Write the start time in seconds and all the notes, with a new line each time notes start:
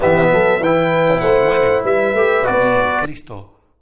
0.00 E3 B3 G4 E5
0.31 F#3 A4
0.59 E3 E4 B4 G5
1.20 A3 C5 F#5
1.83 G3 B4 E5
2.13 A3 G4
2.43 B3 F#4 D5